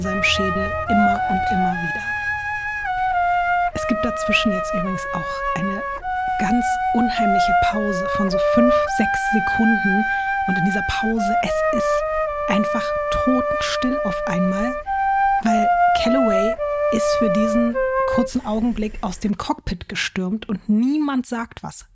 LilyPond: \new Staff \with { instrumentName = "flute" } { \time 4/4 \tempo 4 = 105 dis''4. f''8 fis''4 gis''4~ | gis''4 fis''8 f''4 dis''4.~ | dis''8 cis''2 fis''4.~ | fis''8 f''4 cis''4 d''4 g''8~ |
g''2.~ g''8 f''8 | dis''8 d''8 dis''8 d''2~ d''8~ | d''2 g''4 f''4 | e''4 d''2 c''4 | }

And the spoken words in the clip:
seinem Schädel immer und immer wieder. Es gibt dazwischen jetzt übrigens auch eine ganz unheimliche Pause von so fünf, sechs Sekunden. Und in dieser Pause, es ist einfach totenstill auf einmal, weil Calloway ist für diesen kurzen Augenblick aus dem Cockpit gestürmt und niemand sagt was.